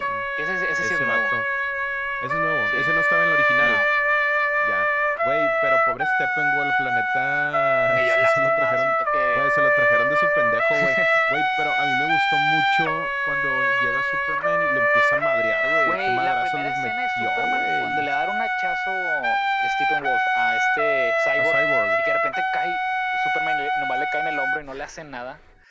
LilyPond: \new Staff \with { instrumentName = "trumpet" } { \time 4/4 \tempo 4 = 78 cis''2. d''4~ | d''2~ d''8. e''4 fis''16~ | fis''4.~ fis''16 e''2 d''16~ | d''4.~ d''16 e''4 fis''4 g''16~ |
g''8. cis''2 d''4 e''16~ | e''8. fis''2.~ fis''16~ | fis''4 g''4 fis''4 e''4~ | e''4 fis''2. | }